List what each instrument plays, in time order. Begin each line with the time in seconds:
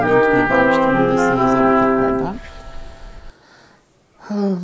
0.00 bassoon D#3, clarinet D#4, oboe G4, flute A#4
0.25 clarinet D4
0.47 bassoon E3, clarinet C4, flute C5
0.92 bassoon F3, flute G#4
1.16 oboe F4
1.35 bassoon C3, oboe E4, flute G4